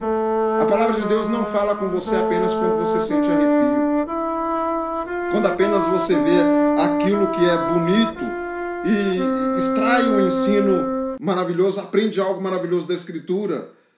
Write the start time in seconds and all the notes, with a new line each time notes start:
0.00 A3
0.99 G#3
2.05 A3
3.07 D4
4.07 E4
5.06 F4
5.58 E4
6.10 D4
7.10 E4
8.15 F4
9.15 C4